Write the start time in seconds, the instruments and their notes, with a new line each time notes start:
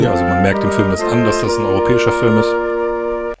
0.00 bassoon F3, clarinet C4, oboe A4, flute F5
0.49 bassoon G3, clarinet G4, oboe A#4, flute D#5
0.96 bassoon A3, clarinet F4, oboe C5
1.44 bassoon A#3, oboe A#4, flute D5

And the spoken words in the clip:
Ja. Also man merkt dem Film das an, dass das ein europäischer Film ist.